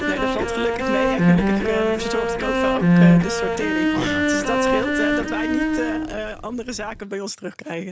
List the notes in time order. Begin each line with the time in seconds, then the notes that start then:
0.00 D4
0.16 C4
0.41 A#3
0.79 C4
1.18 F3
1.39 G3
1.63 A3
1.99 A#3
2.42 C4
2.81 F3
3.22 A#3
3.59 D#4
4.04 D4
4.44 C4
4.83 D4
5.23 D#4